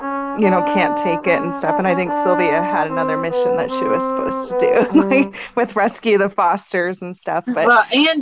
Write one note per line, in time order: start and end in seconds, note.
0.00 0.40 C#4
0.40 1.22 D4
1.22 1.63 C#4
1.63 1.83 D4
1.84 2.05 C#4
2.07 2.88 D4
2.88 3.28 C4
3.28 3.67 B3
3.67 4.48 C4
4.48 4.89 B3
4.90 5.31 G3